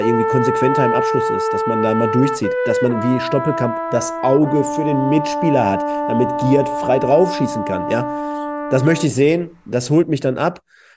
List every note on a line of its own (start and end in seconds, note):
0.00 2.39 A4
2.42 2.89 B4
2.89 4.40 E4
4.43 9.10 D4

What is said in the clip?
irgendwie konsequenter im Abschluss ist, dass man da mal durchzieht, dass man wie Stoppelkamp das Auge für den Mitspieler hat, damit Giert frei draufschießen kann, ja. Das möchte ich sehen, das holt mich dann ab.